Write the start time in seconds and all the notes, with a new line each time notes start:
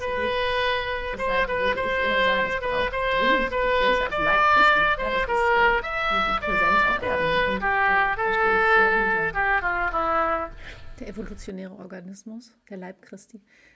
0.00 B4
1.18 C5
1.47 B4
1.75 C5
2.61 B4
2.92 C5
3.51 B4
4.11 D5
4.97 C5
5.27 A#4
5.82 E5
6.41 D5
7.01 B4
7.60 G4
8.17 A4
9.33 G4
9.61 F4
9.91 E4